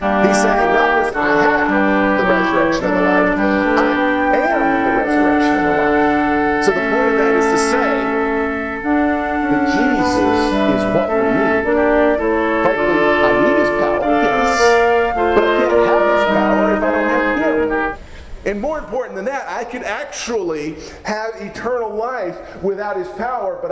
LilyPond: <<
  \new Staff \with { instrumentName = "flute" } { \time 4/4 \tempo 4 = 107 g'2 a'4 b'4 | cis''4 d''4 b'4 g''4~ | g''4 fis''2. | e''2.~ e''8. fis''16~ |
fis''2~ fis''8. e''4~ e''16~ | e''8. d''4 cis''4 d''4~ d''16~ | d''4 f''2~ f''8 dis''8 | d''4 dis''4 c''4 ais'4 | }
  \new Staff \with { instrumentName = "oboe" } { \time 4/4 d'4 g'4 fis'4 g'4~ | g'4 a'4 g'2 | a'1~ | a'1~ |
a'4.~ a'16 b'2 a'16~ | a'4 g'8. a'2~ a'16~ | a'4 d''2 c''4 | ais'2 gis'4. g'8 | }
  \new Staff \with { instrumentName = "clarinet" } { \time 4/4 ais2 d'2 | e'4 d'2. | e'4 d'2. | cis'2.~ cis'8. d'16~ |
d'2.~ d'8. cis'16~ | cis'8. d'4 e'4 f'4~ f'16~ | f'4 a'4 ais'4 f'4~ | f'4 dis'2. | }
  \new Staff \with { instrumentName = "bassoon" } { \time 4/4 g4 dis4 d4 g4 | fis8 e8 fis4 g8 a8 b4 | cis'4 d'4 d2 | a2.~ a8. d'16~ |
d'8. cis'4 b8 a8 g4 a16~ | a8. ais4 a4 d4~ d16~ | d4 d'8 c'8 ais4 a4 | ais8 gis8 g4 gis4 dis4 | }
>>